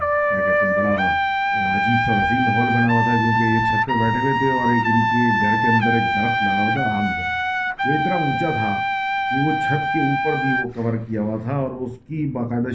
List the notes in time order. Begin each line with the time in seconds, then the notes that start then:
0.00 D5
0.97 G5
2.88 A5
3.88 A#5
4.84 A5
5.81 G5
6.76 F#5
7.78 G5